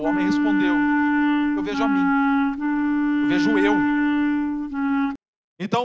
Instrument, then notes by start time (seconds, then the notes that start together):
clarinet
0.00 D4
1.69 C#4
2.56 D4
4.69 C#4